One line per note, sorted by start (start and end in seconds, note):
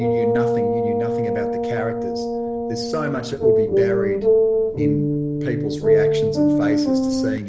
0.00 3.40 A#3
3.40 3.67 A3
3.70 4.21 G3
4.21 4.74 A3
4.76 5.81 D3
5.83 6.34 A3
6.34 6.84 D4
6.84 7.37 C4